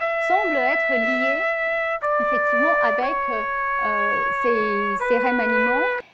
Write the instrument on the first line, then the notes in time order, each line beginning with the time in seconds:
trumpet
0.00 E5
2.01 D5
3.01 C#5
5.00 B4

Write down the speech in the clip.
semblent être liées effectivement avec euh, euh, ces, ces, remaniements.